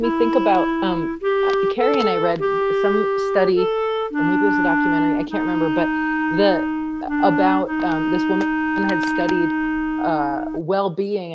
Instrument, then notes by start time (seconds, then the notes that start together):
clarinet
0.01 E4
1.21 G4
1.75 A4
2.38 G4
3.53 A4
4.10 D4
5.28 D#4
7.06 D4
7.64 D#4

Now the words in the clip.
me think about um uh, Carrie and I read some study or maybe it was a documentary, I can't remember, but the about um, this woman had studied uh, well-being,